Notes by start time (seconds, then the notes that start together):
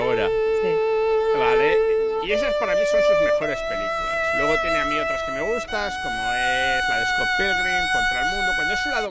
0.00 A4
2.29 D5
3.41 E5
5.67 F#5